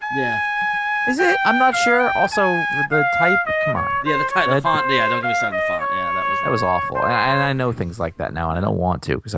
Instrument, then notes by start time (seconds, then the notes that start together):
trumpet
0.00 G#5
1.17 G5
1.72 F5
1.99 G5
2.31 G#5
2.90 F5
3.45 D#5
3.76 C#5
4.05 C5
4.30 C#5
4.64 C5
5.22 F5
5.51 D#5
5.79 C#5
6.94 C5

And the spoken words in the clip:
yeah Is it? I'm not sure. Also, the type, come on. yeah the, type, the font yeah don't get me started on the font yeah that was That was awful. And, and I know things like that now, and I don't want to because I